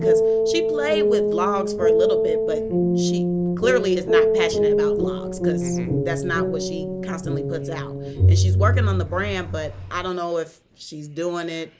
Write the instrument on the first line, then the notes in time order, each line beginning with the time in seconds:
tuba
0.00 A3
0.88 G#3
1.79 A3
2.69 F3
3.61 F#3
4.07 A3
4.52 G#3
4.99 F#3
5.40 F3
5.89 C#3
6.34 F#3
7.24 C#3
8.18 F#2